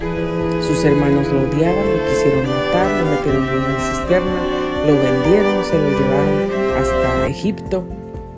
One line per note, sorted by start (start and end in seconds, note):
0.00 1.61 E3
0.00 2.41 E4
0.00 1.61 G#4
0.00 1.64 B4
1.61 2.42 A3
1.61 2.44 A4
1.61 2.45 C5
2.41 3.23 B3
2.41 3.22 D4
2.41 4.06 G4
2.41 2.83 D5
2.83 3.03 E5
3.04 3.24 F5
3.24 4.86 C4
3.24 4.05 C4
3.24 4.07 E5
4.06 5.67 D4
4.06 4.87 F#4
4.06 6.50 D5
4.89 5.69 B3
4.89 5.67 G4
5.67 6.50 G3
5.67 7.28 G4
5.67 6.48 B4
6.48 7.28 C4
6.48 7.28 C5
6.48 7.28 E5